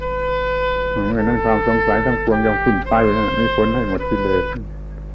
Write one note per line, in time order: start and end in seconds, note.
0.00 1.13 B4
1.17 2.30 A4
2.30 2.85 G4
2.85 3.98 C5
3.99 4.55 B4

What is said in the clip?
เมื่อนั้นความสงสัยทั้งปวงยอมสิ้นไปมีผลให้หมดกิเลส